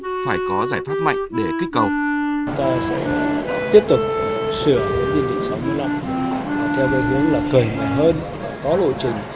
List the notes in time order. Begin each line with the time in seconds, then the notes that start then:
0.00 F#4
0.85 G4
1.29 E4
1.70 D4
2.58 E4
3.01 D4
3.43 B4
3.86 A4
4.72 G4
5.59 E4
5.79 D4
6.01 C4
6.44 D4
7.70 C#4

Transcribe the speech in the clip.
phải có giải pháp mạnh để kích cầu. Chúng ta sẽ tiếp tục sửa cái nghị định 65 theo cái hướng là cởi mở hơn, có lộ trình,